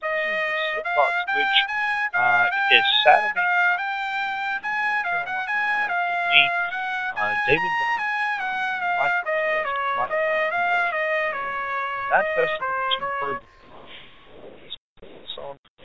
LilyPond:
\new Staff \with { instrumentName = "trumpet" } { \time 4/4 \tempo 4 = 143 dis''2 f''4 g''4 | gis''4 f''4 g''4 gis''4 | f''4 g''2 gis''4 | f''8 fis''8 gis''4 f''2 |
fis''4 gis''4 ais''4 gis''4 | fis''4 f''4 dis''4 cis''4 | dis''4 f''4 dis''4 cis''4~ | cis''4 dis''4 c''4 cis''4 | }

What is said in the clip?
This is the Soapbox Witch. Uh, is Saturday. Carolina. With me, uh, David like, like that festival that you heard song